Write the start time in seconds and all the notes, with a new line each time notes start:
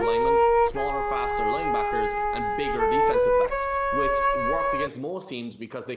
0.00 A#4
0.74 G#4
2.78 A4
3.12 B4
3.50 C#5